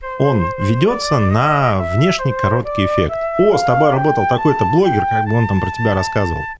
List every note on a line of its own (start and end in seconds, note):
0.02 0.87 C5
0.87 1.29 D5
1.29 1.73 D#5
1.78 2.18 E5
2.18 2.62 C5
2.64 3.08 D5
3.08 3.51 E5
3.51 3.95 F5
3.95 4.36 G5
4.36 4.80 A5
4.84 5.25 G5
5.25 6.57 A5